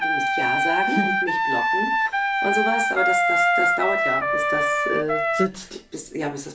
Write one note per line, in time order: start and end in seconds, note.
0.00 1.26 G5
1.26 2.11 A5
2.11 2.95 G5
2.95 3.79 F5
3.79 4.21 E5
4.21 5.05 D5
5.08 5.50 E5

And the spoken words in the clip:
du musst Ja sagen und nicht blocken und sowas, aber das, das, das dauert ja, bis das, äh, sitzt. bis, ja, bis das